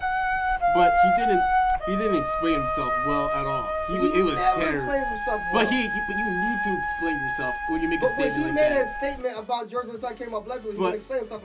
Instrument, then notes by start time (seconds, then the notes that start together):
flute
0.00 F#5
0.60 F5
1.18 F#5
1.79 D#5
4.74 G#5